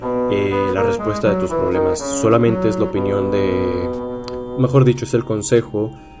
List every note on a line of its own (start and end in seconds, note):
0.01 0.50 B2
0.50 0.74 B3
0.76 0.97 A#3
0.97 1.22 G#3
1.24 1.48 F#3
1.48 1.72 E3
1.72 1.96 D#3
1.97 2.45 C#3
2.45 2.92 F#3
2.92 4.89 B2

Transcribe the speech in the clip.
eh, la respuesta de tus problemas, solamente es la opinión de, mejor dicho, es el consejo